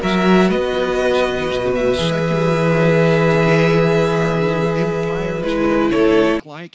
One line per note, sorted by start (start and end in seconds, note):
0.00 0.51 F#3
0.00 1.97 F#4
0.00 0.48 A#4
0.00 0.50 E5
0.48 1.49 B3
0.48 5.89 B4
0.48 1.73 D#5
1.50 1.98 B2
1.75 5.42 E5
1.97 5.42 E3
1.97 5.41 G#4
5.42 5.91 G#3
5.42 6.40 E4
5.42 5.90 B4
5.90 6.40 A3
5.90 6.40 A4
5.90 6.39 C#5